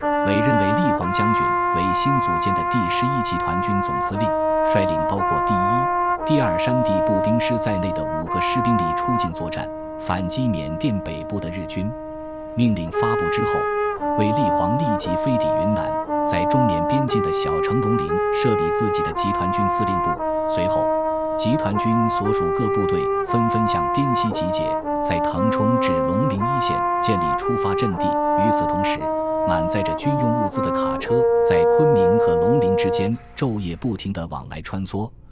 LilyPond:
\new Staff \with { instrumentName = "trombone" } { \time 4/4 \tempo 4 = 58 d'4 f'2. | dis'4 f'4 dis'2 | f'4 dis'2.~ | dis'8 gis'4 d'4 dis'4 d'8~ |
d'8 g'4 gis'4 f'4 dis'8~ | dis'4 f'8 g'4 f'4 dis'8 | d'8 c'4 f'4 g'8 d'4 | dis'4 d'8 c'8 ais2 | }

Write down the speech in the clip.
委任为立煌将军为新组建的第十一集团军总司令，率领包括第一、第二山地步兵师在内的五个师兵力出境作战，反击缅甸北部的日军。命令发布之后，为立煌立即飞抵云南。在中缅边境的小城龙陵设立自己的集团军司令部。随后，集团军所属各部队纷纷向滇西集结，在腾冲至龙陵一线建立出发阵地。与此同时，满载着军用物资的卡车在昆明和龙陵之间昼夜不停地往来穿梭，